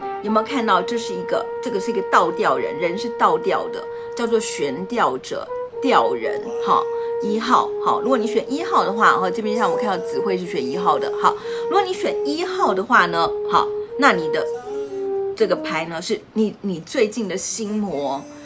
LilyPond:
\new Staff \with { instrumentName = "horn" } { \time 4/4 \tempo 4 = 121 g'8 a'8 ais'2.~ | ais'1~ | ais'2. b'8 ais'8~ | ais'8 gis'8 ais'2 gis'4~ |
gis'4 ais'2 b'4 | ais'4 gis'2 ais'4 | gis'4 fis'4 gis'2 | ais'4. gis'8 g'4 dis'4 | }